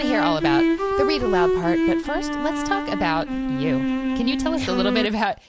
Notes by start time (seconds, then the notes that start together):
0.00 D4
0.40 E4
0.78 G4
1.21 F#4
1.63 E4
2.04 D4
3.26 C4
4.67 B3